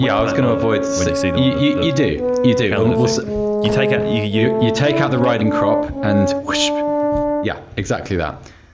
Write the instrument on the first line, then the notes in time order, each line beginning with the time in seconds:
horn
0.00 C#4
2.15 B3
2.70 A3
3.22 G#3
4.29 A3
4.83 E4
5.09 C#4
5.38 D4
5.89 C#4
6.42 D4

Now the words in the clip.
yeah, I was going to avoid when you see them. You, the, you, you, do, you do. We'll, you take out you, you, you take out the riding crop and whoosh. Yeah, exactly that.